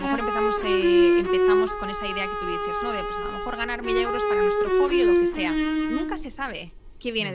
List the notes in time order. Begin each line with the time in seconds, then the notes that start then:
0.00 C#4
0.18 G#4
0.63 F#4
0.81 F4
1.24 F#4
1.66 G#4
3.84 F#4
4.04 G#4
4.66 F#4
4.90 F4
5.34 D#4